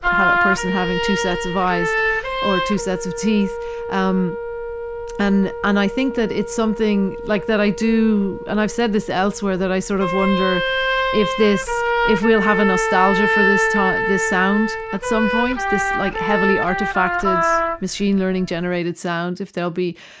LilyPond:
\new Staff \with { instrumentName = "oboe" } { \time 4/4 \tempo 4 = 108 f'4 ais'2 a'4 | c''4 ais'2.~ | ais'1~ | ais'1~ |
ais'2 c''2~ | c''4 ais'4 a'2~ | a'2. b'4 | g'4 a'4 g'8 f'8 e'4 | }